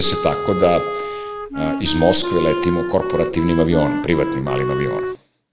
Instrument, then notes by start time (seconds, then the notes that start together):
clarinet
0.00 G#4
1.49 C#4
1.82 D#4
2.20 F4
2.97 F#4
3.32 E4
3.68 D4
4.07 E4
4.43 F#4